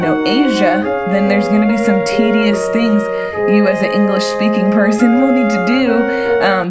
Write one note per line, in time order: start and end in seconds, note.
0.00 0.83 D#4
0.00 0.81 F#4
0.00 0.41 A#4
0.00 0.83 F#5
0.41 0.83 C5
0.81 1.25 C#4
0.81 1.65 G#4
0.81 3.33 C#5
0.81 2.51 F5
1.25 1.65 B3
1.65 2.07 A#3
1.65 3.32 A#4
2.11 2.49 G#3
2.49 3.32 F#3
2.49 4.98 D#5
3.32 4.98 G#3
3.32 5.82 G#4
3.32 5.01 C5
4.98 5.81 C#4
4.98 6.64 C#5
4.98 5.81 F5
5.82 6.24 C4
5.82 6.64 A#4
5.82 6.64 F#5
6.26 6.64 A#3